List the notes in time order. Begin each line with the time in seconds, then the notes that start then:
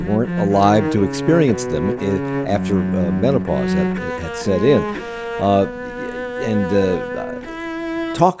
0.00 F#3
0.26 F3
0.50 D#3
0.98 C#3
1.51 B2
1.97 C#3
2.47 F#2
3.46 F#3
3.98 B3
4.21 A#3
4.44 G#3
4.98 A#3
5.44 B3
7.44 E4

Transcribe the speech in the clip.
weren't alive to experience them after uh, menopause had, had set in. Uh, and uh, talk